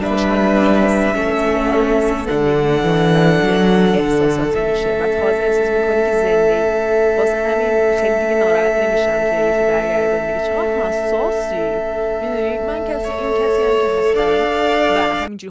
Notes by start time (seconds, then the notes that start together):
0.00 G3 D4 B4 E5
1.13 A3 C#4 A4
2.26 D3 D4 F#5
2.83 E3
3.42 F#3
3.97 D3
4.54 A3 C#4 E5
13.03 A4 C#5
14.14 D4 D5 F5